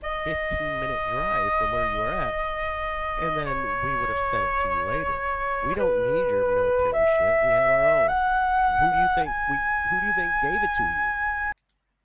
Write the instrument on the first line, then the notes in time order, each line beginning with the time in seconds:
flute
0.02 D#5
3.45 C#5
5.77 B4
6.92 E5
8.08 F#5
9.25 G#5